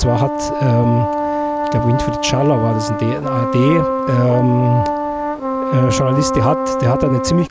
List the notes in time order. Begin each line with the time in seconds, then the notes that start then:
0.00 D4
3.21 C4
4.31 D4
5.38 C4